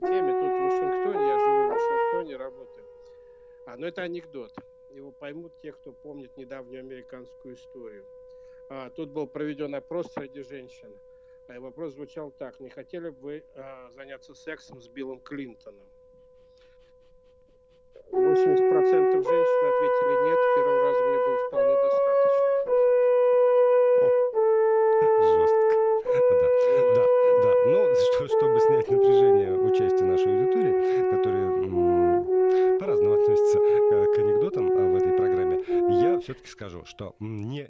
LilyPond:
\new Staff \with { instrumentName = "horn" } { \time 4/4 \tempo 4 = 53 fis'4 gis'8 ais'8 b'2~ | b'1~ | b'1~ | b'1 |
fis'4 b'2 cis''4 | b'4. a'4. b'4~ | b'4 a'8 g'8 fis'2 | f'8 fis'8 gis'4. fis'4 f'8 | }